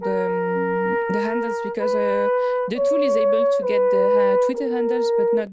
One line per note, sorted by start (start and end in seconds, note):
0.01 1.78 A#4
1.78 2.69 B4
2.74 3.62 C#5
3.62 4.53 B4
4.54 5.45 A#4